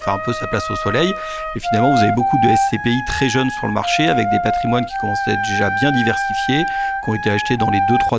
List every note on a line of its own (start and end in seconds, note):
0.00 1.58 D#5
1.62 2.16 F5
2.18 2.69 G5
2.69 3.77 G#5
3.80 4.88 F5
4.88 7.01 G5
7.01 7.55 G#5
7.57 8.09 G5